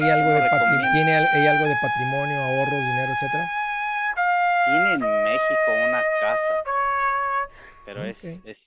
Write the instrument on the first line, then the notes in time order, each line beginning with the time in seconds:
trumpet
0.00 F5
0.82 G5
1.64 G#5
4.16 F5
5.01 D#5
6.65 C#5